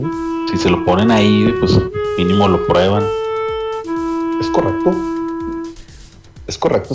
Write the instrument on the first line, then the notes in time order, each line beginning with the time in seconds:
clarinet
0.00 E4
0.97 F#4
1.90 G#4
2.91 A4
3.84 E4